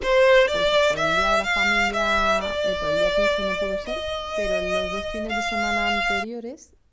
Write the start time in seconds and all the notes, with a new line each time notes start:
0.02 C5
0.47 D5
0.96 E5
1.43 F5
1.93 E5
2.40 D5
3.86 D#5
5.28 F5